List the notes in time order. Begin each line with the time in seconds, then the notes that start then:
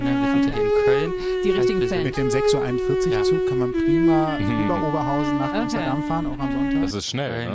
0.00 C#4
0.52 G#4
1.05 F#4
2.13 G#4
2.67 F#4
3.73 E4
4.26 D4
6.38 C#4